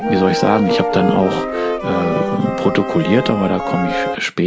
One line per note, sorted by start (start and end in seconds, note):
0.00 0.62 D#3
0.00 0.31 A#3
0.00 0.89 A#4
0.00 0.59 G5
0.32 0.61 C4
0.61 1.22 A#3
0.61 1.22 D4
0.61 1.20 F5
0.89 1.19 G#4
1.19 1.81 C4
1.19 1.50 D#4
1.19 1.49 G4
1.19 1.78 D#5
1.50 1.79 F4
1.50 1.79 A4
1.78 2.40 G3
1.78 2.98 G4
1.78 2.39 B4
1.78 2.37 D5
2.40 2.99 C4
2.40 3.57 C5
2.40 3.57 D#5
2.99 3.58 G#3
2.99 4.15 G#4
3.57 4.15 C#4
3.57 3.87 C#5
3.57 4.15 F5
3.87 4.15 C5